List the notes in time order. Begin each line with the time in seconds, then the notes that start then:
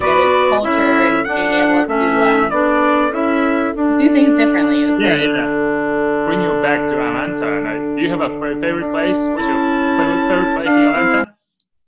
0.00 B3 F#4 B4 D5
0.62 C#4 E4 A4 E5
1.24 D4 F#5
1.86 A3 C#4 E5
2.50 B3 D4 D5
3.10 C#4 E4 E5
3.75 D4 F#5
4.99 D3
8.78 D4
9.36 C#4 E4 A5
10.62 D4 F5
10.93 C4 E4